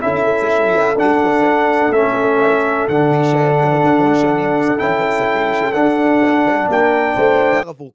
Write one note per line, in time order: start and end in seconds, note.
0.00 0.95 C#4
0.00 0.95 E4
0.00 6.70 A4
0.00 0.96 E5
0.95 1.90 D4
0.95 1.93 D4
0.95 1.92 F#5
1.90 2.86 A3
1.90 2.89 C#4
1.90 2.87 E5
2.88 3.83 D3
2.88 4.77 D4
2.88 4.78 F#5
3.83 4.78 D4
4.77 5.74 C#4
4.77 5.72 E4
4.77 5.72 G5
5.72 7.63 D4
5.72 6.68 D4
5.72 6.67 F#5
6.68 7.15 A#3
6.68 7.15 A#4
6.68 7.63 G5
7.15 7.63 A3
7.15 7.63 C5